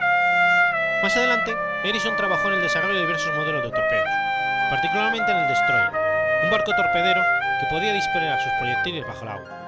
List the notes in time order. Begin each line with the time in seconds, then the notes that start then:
0.00 F5
0.72 E5
1.47 D5
3.72 D#5
4.05 G5
5.17 F5
5.93 D#5
6.69 F5
7.40 G5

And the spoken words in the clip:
Más adelante, Edison trabajó en el desarrollo de diversos modelos de torpedos, particularmente en el Destroyer, un barco torpedero que podía disparar sus proyectiles bajo el agua.